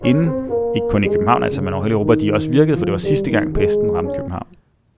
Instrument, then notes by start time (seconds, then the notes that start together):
tuba
0.02 C#4
0.26 C4
0.49 A#3
1.04 G#3
1.51 C#3
2.01 D#3
2.74 F3
3.03 G3
3.26 D#3
3.55 G#3
4.04 C#4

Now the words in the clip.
inden, ikke kun i København, altså men over hele Europa, de også virkede, for det var sidste gang pesten ramte København.